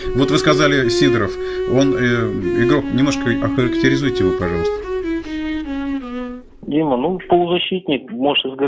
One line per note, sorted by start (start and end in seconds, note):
0.00 0.81 F#4
0.82 1.21 F4
1.21 2.41 F#4
2.42 2.79 F4
2.79 3.60 C#4
3.61 4.01 E4
4.02 4.40 F#4
4.40 4.81 G#4
4.83 5.03 F#4
5.03 5.23 E4
5.24 5.64 D#4
5.64 6.01 C#4
6.01 6.41 B3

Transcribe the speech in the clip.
Вот вы сказали Сидоров, он э, игрок, немножко охарактеризуйте его, пожалуйста. Дима, ну, полузащитник, может